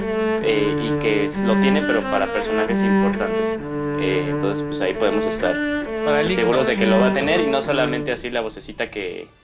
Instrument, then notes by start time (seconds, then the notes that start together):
cello
0.00 A3
0.42 D3
1.35 G3
1.79 D4
2.01 C4
2.23 A#3
2.45 A3
2.68 G3
3.14 A3
3.58 D3
4.94 A3
5.41 D4
5.85 A3
6.29 A#3
6.55 A3
6.74 G3
7.18 A3
7.65 D3